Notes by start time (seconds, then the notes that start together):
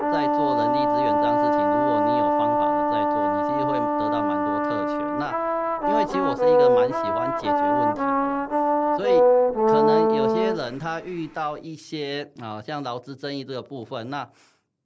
0.00 D4
5.29 E4
5.81 D4
6.11 C#4
6.36 B3
6.89 E4
7.43 D4
7.95 C#4
8.49 D4
9.01 B3
9.53 A3